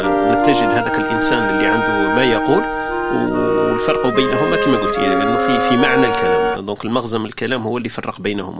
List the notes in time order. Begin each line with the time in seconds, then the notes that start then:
0.00 D4 G4 A#4 F5
0.39 F4
0.82 D#4 G5
2.87 F4
3.29 D#3 F#4 D#5
4.11 G#3 G#4 C5
4.93 C#4 C#5 F5
5.33 C4
5.74 A#3 A#4 F#5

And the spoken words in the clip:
إنك تجد هذاك الإنسان اللي عنده ما يقول والفرق بينهما كما قلتي إنه في في معنى الكلام. دونك المغزى من الكلام هو اللي يفرق بينهم.